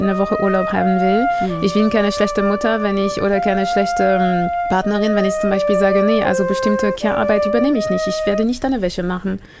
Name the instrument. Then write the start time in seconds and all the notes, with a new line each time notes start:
flute
0.00 D#5
0.74 F5
1.48 D5
3.31 F5
4.80 D#5
5.51 D5
6.24 C5
7.00 D5
7.73 D#5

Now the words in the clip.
eine Woche Urlaub haben will. Mhm. Ich bin keine schlechte Mutter, wenn ich oder keine schlechte ähm, Partnerin, wenn ich zum Beispiel sage, nee, also bestimmte Care-Arbeit übernehme ich nicht. Ich werde nicht deine Wäsche machen.